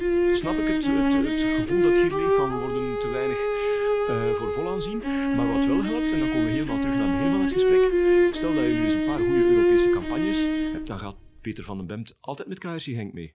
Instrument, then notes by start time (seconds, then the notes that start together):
viola
0.00 F4
0.42 D#4
0.83 C#4
1.24 D#4
1.69 F4
2.11 G4
2.50 G#4
5.03 C#4
5.83 D#4
6.68 C#4
7.51 F#4
7.90 F4
8.34 D#4
9.17 F4
10.01 D#4